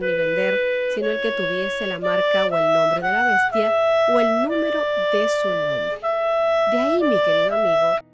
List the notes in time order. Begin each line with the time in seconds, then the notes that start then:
0.01 B4
1.00 C#5
2.01 D5
2.50 E5
3.01 F#5
3.51 E5
4.48 D5
6.01 E5
7.00 D5
7.50 E5